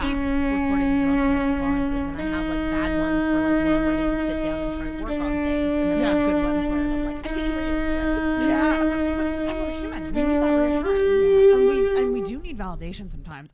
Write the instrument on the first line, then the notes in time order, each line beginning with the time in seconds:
viola
0.00 C#4
2.17 D#4
5.07 D4
7.24 D#4
10.13 D4
10.84 G4